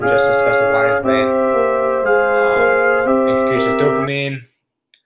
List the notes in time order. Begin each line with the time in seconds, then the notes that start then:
0.00 C#4 G#4 C#5 F5
1.02 C4 G4 C5 E5
1.53 A#3
2.01 G#3 G#4 F5
2.55 A#3
3.04 C4 G4 E5
3.55 A#4